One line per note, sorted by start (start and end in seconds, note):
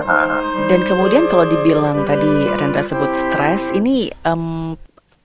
0.00 0.50 G#3
0.00 0.95 D#4
0.00 1.90 C5
0.00 0.99 C5
0.53 0.96 G3
0.95 1.91 F3
0.95 1.90 G#4
0.95 2.88 D5
1.92 2.89 G3
1.92 2.40 G4
1.92 2.88 B4
2.43 2.89 F4
2.88 3.86 C3
2.88 3.85 E4
2.88 3.85 G4
2.88 3.84 C5